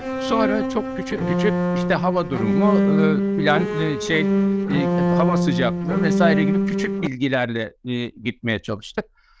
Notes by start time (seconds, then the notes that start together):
0.00 C4
1.19 F3
2.36 G3
3.57 G#3
4.13 G3
4.73 F3
5.93 G3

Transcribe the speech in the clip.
Sonra çok küçük küçük işte hava durumu e, filan e, şey e, hava sıcaklığı vesaire gibi küçük bilgilerle e, gitmeye çalıştık.